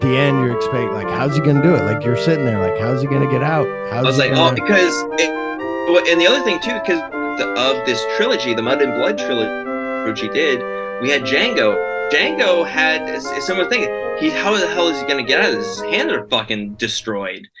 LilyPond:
<<
  \new Staff \with { instrumentName = "trumpet" } { \time 4/4 \tempo 4 = 118 d''4 cis''4 d''8 e''8 f''4 | e''2 d''2 | dis''4 f''4 g''4 ais''4 | a''4. g''8 f''4 e''4~ |
e''4 f''4 g''4 e''4 | d''2 e''4 f''4 | g''2 f''4 dis''4~ | dis''4 f''4 dis''8 cis''8 b'4 | }
  \new Staff \with { instrumentName = "horn" } { \time 4/4 ais'4 a'4. cis''8 d''4~ | d''4 cis''4 a'4 b'4 | c''4 ais'2 c''4~ | c''4 e''4 a'8 b'8 cis''4~ |
cis''4 d''2 c''4 | b'2 c''2 | b'4 c''8 ais'8 gis'8 ais'8 c''4 | gis'2 ais'4 gis'4 | }
  \new Staff \with { instrumentName = "trombone" } { \time 4/4 g'8 f'8 e'4 f'8 g'8 a'4 | ais'4 a'8 g'8 f'4 g'4~ | g'4 f'4 dis'8 f'8 g'4 | f'4 e'4 f'8 g'8 a'4~ |
a'2 g'2~ | g'2. a'4 | d'4 dis'4 f'8 g'8 gis'4 | dis'4 cis'4 ais4 dis'4 | }
  \new Staff \with { instrumentName = "tuba" } { \time 4/4 g4 a8 g8 f8 e8 d4 | g4 a4 d4 g4 | c'4 d'4 dis'4 e'4 | f'4 cis'4 d'4 a4~ |
a4 d'4 b4 c'4 | g2 c'8 b8 a4 | g4 c'4 cis'4 gis8 ais8 | c'8 gis8 cis'4 g4 gis4 | }
>>